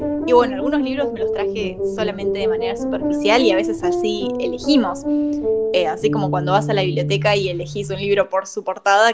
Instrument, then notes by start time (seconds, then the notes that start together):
tuba
0.00 D4
0.21 E4
0.38 C4
0.59 D4
0.79 C4
0.99 A#3
1.17 A3
1.38 G3
1.59 F#3
1.77 G3
1.99 F#3
2.20 G3
2.40 A3
2.59 A#3
2.78 C4
3.00 D4
3.38 E4
3.82 F4
4.20 B3
4.63 C#4
5.03 D4
5.41 A3
6.01 D3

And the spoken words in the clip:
Y bueno, algunos libros me los traje solamente de manera superficial y a veces así elegimos. Eh, así como cuando vas a la biblioteca y elegís un libro por su portada,